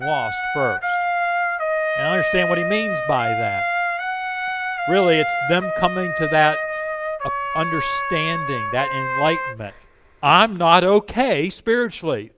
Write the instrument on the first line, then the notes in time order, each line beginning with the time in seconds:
trumpet
0.00 F#5
0.81 F5
1.59 D#5
3.19 F5
3.99 F#5
4.77 F5
5.60 D#5
7.20 C#5
8.76 C5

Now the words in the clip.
lost first. And I understand what he means by that. Really, it's them coming to that uh, understanding, that enlightenment. I'm not okay spiritually.